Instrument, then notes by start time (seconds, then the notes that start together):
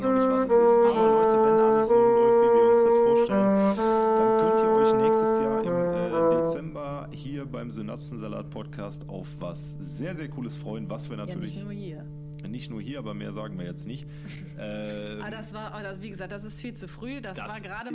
bassoon
0.00 C4
0.48 A#3
0.93 A3
1.87 A#3
3.28 G3
3.75 A3
5.63 F3
6.09 E3
6.55 D3